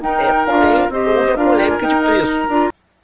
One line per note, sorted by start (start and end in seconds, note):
0.00 0.45 D#4
0.00 0.47 D#4
0.00 0.92 A#4
0.00 0.46 G5
0.46 0.89 D4
0.46 0.91 F4
0.46 0.91 F5
0.89 1.34 C4
0.89 1.36 G4
0.89 1.37 C5
0.89 1.36 D#5
1.34 1.80 D4
1.34 1.80 F4
1.34 2.70 A#4
1.34 1.57 F5
1.57 1.68 G5
1.68 1.80 G#5
1.80 2.48 D#4
1.80 2.01 G5
2.01 2.24 D#5
2.27 2.70 A#5
2.48 2.70 D4
2.48 2.70 F4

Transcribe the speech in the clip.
É, porém, houve a polêmica de preço.